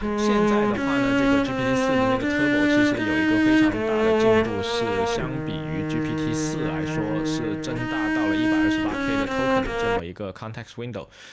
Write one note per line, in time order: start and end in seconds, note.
0.01 0.75 G#3
0.76 1.46 C#4
1.46 2.20 C4
2.21 2.95 D4
2.97 3.71 D#4
3.72 4.45 A3
4.45 5.19 A#3
5.21 7.76 D#3
7.76 8.87 D#4
8.92 9.27 C#4
9.27 9.64 C4
9.66 10.00 A#3